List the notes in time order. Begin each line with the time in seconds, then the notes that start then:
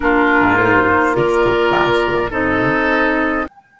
0.00 A#3 D4 F4 A#4
0.57 D#4 C5
1.13 F4 A#4 D5
2.30 C4 D#4 A4 D#5